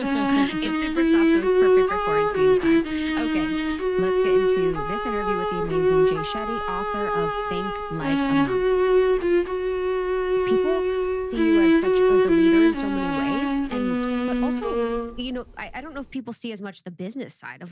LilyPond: \new Staff \with { instrumentName = "viola" } { \time 4/4 \tempo 4 = 127 cis'4 dis'4 e'4 fis'4 | gis'4 fis'8 e'8 dis'2 | fis'2 gis'2 | fis'4 gis'2.~ |
gis'4 cis'4 fis'4. f'8 | fis'1 | e'4 fis'4 e'4 cis'4~ | cis'4 b2 ais4 | }